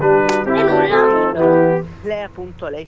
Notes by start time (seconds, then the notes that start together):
0.00 G3 D4 G4 B4
0.24 F#4
0.44 C4 E4 G4
0.64 B3 D4
0.89 A3 C4 F#4 A4
1.11 D#4
1.34 E3 B3 E4
1.40 G4